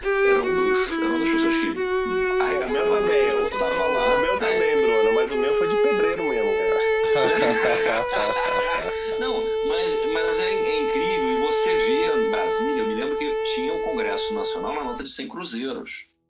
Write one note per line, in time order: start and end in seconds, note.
0.03 0.43 G4
0.43 0.87 F#4
0.90 1.75 E4
1.75 2.63 F#4
2.68 3.51 G#4
3.51 4.39 B4
4.39 5.27 A4
5.30 6.16 G#4
6.16 7.93 A4
7.93 8.81 B4
8.82 15.00 A4